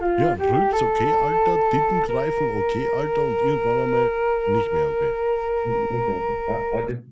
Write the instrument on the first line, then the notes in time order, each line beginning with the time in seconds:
flute
0.00 F4
0.39 G4
0.72 A4
2.07 A#4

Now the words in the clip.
Ja, Rülps okay, Alter, Titten greifen okay, Alter, und irgendwann einmal nicht mehr okay. Nicht mehr okay. Aber das,